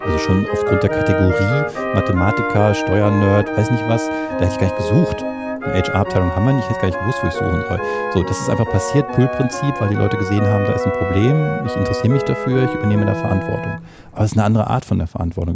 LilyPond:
<<
  \new Staff \with { instrumentName = "trumpet" } { \time 4/4 \tempo 4 = 139 dis''4. f''8 g''4 f''4 | dis''4 f''4 g''4 gis''4 | g''2 gis''2~ | gis''4 f''4 ais''2 |
gis''4 fis''4 gis''4 ais''4~ | ais''4 gis''2 fis''4 | dis''4 e''4 fis''4 dis''4 | e''4 fis''4 gis''2 | }
  \new Staff \with { instrumentName = "horn" } { \time 4/4 ais'4 c''8 d''8 dis''4 d''4 | c''4 ais'2.~ | ais'2 c''2 | dis''4 cis''2.~ |
cis''2 b'4 ais'8 b'8 | cis''4 dis''4 cis''8 b'8 ais'4 | b'2 cis''4 b'4~ | b'1 | }
  \new Staff \with { instrumentName = "trombone" } { \time 4/4 g'4 gis'4 ais'4. gis'8 | g'4 f'4 dis'4 f'4 | dis'1~ | dis'4 gis'4 fis'2 |
f'4 fis'4 f'4 cis'4 | fis'2 f'4 fis'4~ | fis'1 | gis'4 fis'4 e'2 | }
  \new Staff \with { instrumentName = "tuba" } { \time 4/4 dis'4 gis4 dis4 ais4 | c'4 d'4 dis'4 d'4 | dis'2 c'4 gis4 | c'4 cis'4 fis2 |
cis'4 ais4 gis4 fis4 | ais4 b4 cis'4 fis4 | b2 ais4 b4 | gis4 dis4 e2 | }
>>